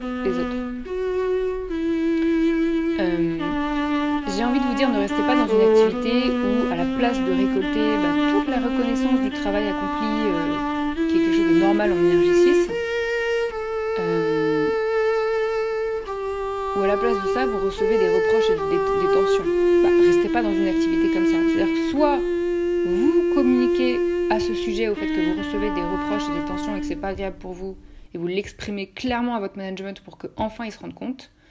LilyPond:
\new Staff \with { instrumentName = "viola" } { \time 4/4 \tempo 4 = 71 b4 fis'4 e'2 | d'4 cis'4 d'8 a8 b4 | c'4 d'4 c'4 d'4~ | d'4 e'4 f'4 ais'4 |
a'2. g'4~ | g'4 a'4 g'4 f'4 | e'2 f'2~ | f'4. dis'8 d'2 | }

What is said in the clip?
des autres. Euh, j'ai envie de vous dire, ne restez pas dans une activité où, à la place de récolter bah, toute la reconnaissance du travail accompli, euh, qui est quelque chose de normal en énergie 6, euh, ou à la place de ça, vous recevez des reproches et des, tensions. Bah, restez pas dans une activité comme ça. C'est-à-dire que soit vous communiquez à ce sujet au fait que vous recevez des reproches et des tensions et que c'est pas agréable pour vous, et vous l'exprimez clairement à votre management pour qu'enfin ils se rendent compte,